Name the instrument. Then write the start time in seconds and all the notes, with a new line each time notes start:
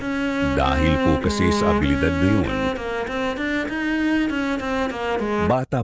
cello
0.00 C#4
0.59 C4
1.24 G#3
1.82 C#4
2.47 C4
2.76 A#3
3.08 C4
3.37 D4
3.68 D#4
4.29 C#4
4.59 C4
4.90 A#3
5.19 G#3